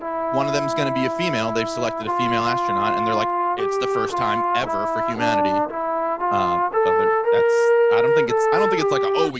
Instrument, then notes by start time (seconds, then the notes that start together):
trombone
0.00 E4
2.06 F4
3.57 G4
4.11 F4
4.65 E4
5.17 D4
5.68 E4
6.19 F4
6.72 A4
7.24 A#4
8.28 A4
8.78 G4